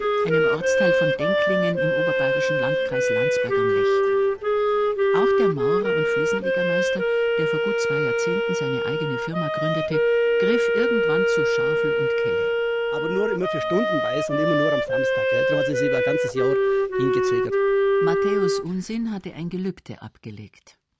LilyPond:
\new Staff \with { instrumentName = "clarinet" } { \time 4/4 \tempo 4 = 103 gis'8 ais'8 c''4 d''4 c''4~ | c''4 b'4 g'4. gis'8~ | gis'8 g'4 gis'8 ais'4 c''4 | ais'1 |
dis''4 ais'2.~ | ais'2. dis''4~ | dis''8 d''4 c''4. b'4 | g'4 fis'4 g'2 | }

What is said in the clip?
einem Ortsteil von Denklingen im oberbayerischen Landkreis Landsberg am Lech. Auch der Maurer und Fliesenlegermeister, der vor gut zwei Jahrzehnten seine eigene Firma gründete, griff irgendwann zu Schaufel und Kelle. Aber nur immer für stundenweise und immer nur am Samstag. Gell? Darum hat es über ein ganzes Jahr hingezögert. Matthäus Unsinn hatte ein Gelübde abgelegt